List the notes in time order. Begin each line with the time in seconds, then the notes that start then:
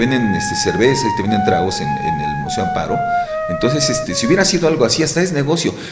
0.00 G#5
0.83 A#5
1.24 F#5
1.65 G#5
2.44 F#5
2.87 F5
3.25 D#5
4.08 C#5